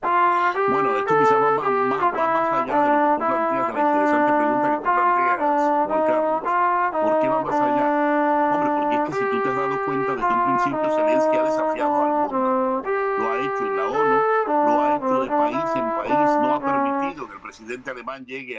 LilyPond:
\new Staff \with { instrumentName = "trombone" } { \time 4/4 \tempo 4 = 112 f'4 g'4 a'4 g'8. f'16 | e'4 d'4 e'4 d'4~ | d'4 f'4 d'4 dis'4 | f'4 dis'4 d'2~ |
d'4 g'2 f'4 | dis'2 d'4 c'4 | g'2 a'4 d'4 | c'8 d'8 e'4 d'4 cis'4 | }